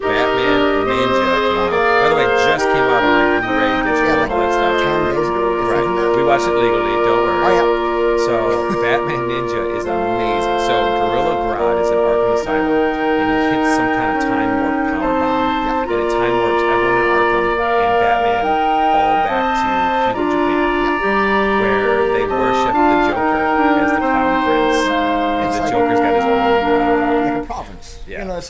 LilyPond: <<
  \new Staff \with { instrumentName = "flute" } { \time 4/4 \tempo 4 = 70 dis''2 f''4 g''4~ | g''4 f''8 dis''8 d''2~ | d''2.~ d''8 f''8~ | f''4. d''4 g''4.~ |
g''4. a''4 ais''4.~ | ais''8 f''4 g''4 a''4 ais''8~ | ais''2 a''4 g''4~ | g''4 f''2. | }
  \new Staff \with { instrumentName = "oboe" } { \time 4/4 ais'4 c''4 d''8 c''8 ais'4 | dis''8 d''8 c''4 ais'2~ | ais'2.~ ais'8 c''8~ | c''4. ais'2~ ais'8~ |
ais'4. c''4 d''4.~ | d''4. dis''2 d''8~ | d''2 dis''8 f''8 ais'4 | c''2 ais'2 | }
  \new Staff \with { instrumentName = "clarinet" } { \time 4/4 g'4. gis'4. g'8 f'8 | dis'4 f'2.~ | f'1~ | f'2~ f'8 dis'4.~ |
dis'2~ dis'8 f'4.~ | f'8 ais'2 c''4 f'8~ | f'8 g'2 f'8 dis'4~ | dis'2 d'8 c'8 d'4 | }
  \new Staff \with { instrumentName = "bassoon" } { \time 4/4 dis'8 d'8 c'4 ais4 dis'8 d'8 | c'8 ais8 a4 ais2~ | ais2.~ ais8 a8~ | a4. ais4 dis4 dis'8~ |
dis'8 cis'4 c'4 ais4.~ | ais4. dis'4 c'4 d'8~ | d'8 g4 ais8 c'8 d'8 dis'8 d'8 | c'8 ais8 gis4 ais2 | }
>>